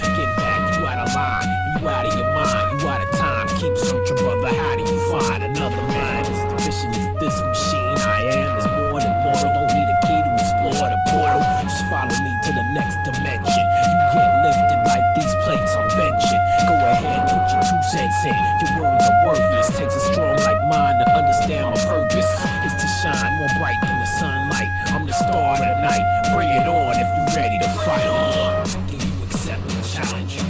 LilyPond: \new Staff \with { instrumentName = "flute" } { \time 4/4 \tempo 4 = 67 dis''4 fis''4 dis''4 cis''4 | b'4 ais'4 gis'2 | dis''2 f''2 | fis''4 gis''2 f''4~ |
f''4 dis''4 f''4 fis''4 | gis''4 f''8 dis''8 cis''8 dis''8 f''4 | dis''4 gis''2. | f''2. dis''4 | }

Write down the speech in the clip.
Get back, you out of line, you out of your mind, you out of time. Keep searching, brother, how do you find another man? Is the mission is this machine I am is more than mortal. Don't need a key to explore the portal. Just follow me to the next dimension. You get lifted like these plates Go ahead, put your two cents in. Your words are worthless. Takes a strong like mine to understand my purpose. Is to shine more bright than the sunlight. I'm the star of the night. Bring it on if you're ready to fight. Bring it on. Can you accept the challenge?